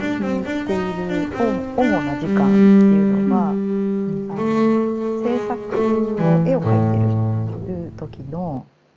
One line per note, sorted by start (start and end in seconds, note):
0.00 0.21 D4
0.21 0.44 C4
0.45 0.66 D4
0.66 1.09 D#4
1.09 1.31 D4
1.33 1.78 C4
1.79 2.23 D4
2.23 4.37 G3
4.37 5.27 A3
5.27 5.72 G#3
5.75 6.18 A3
6.18 6.63 E3
6.63 7.54 A2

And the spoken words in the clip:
聞いている主主な時間っていうのは、あの制作を絵を描いてるる時の